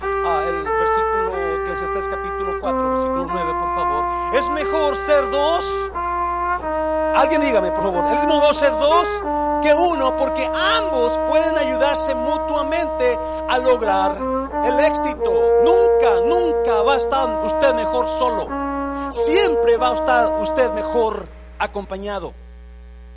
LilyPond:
\new Staff \with { instrumentName = "trombone" } { \time 4/4 \tempo 4 = 91 g'4 a'4 g'2 | c'4 f'2 g'4~ | g'4 f'4 dis'2 | d'4 dis'8 gis'8 d'4 dis'4~ |
dis'1~ | dis'4 d'8 c'8 d'4 ais4~ | ais2 dis'2 | cis'4 ais4 dis'2 | }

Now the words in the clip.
uh, el versículo Eclesiastés capítulo 4, versículo 9, por favor. Es mejor ser dos. Alguien dígame, por favor. ¿Es mejor ser dos que uno porque ambos pueden ayudarse mutuamente a lograr el éxito. Nunca, nunca va a estar usted mejor solo. Siempre va a estar usted mejor acompañado.